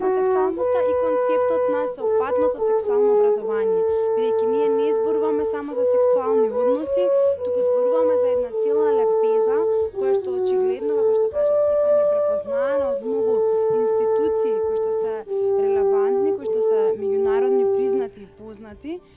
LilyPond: \new Staff \with { instrumentName = "horn" } { \time 4/4 \tempo 4 = 106 fis'4 b'2~ b'8 a'8 | b'8 a'8 gis'4 a'2~ | a'2 b'4 a'8 b'8 | cis''4 b'2 a'4~ |
a'4. g'8 fis'4 a'4 | d''2 cis''4 a'4~ | a'2. g'4~ | g'4 a'4 g'2 | }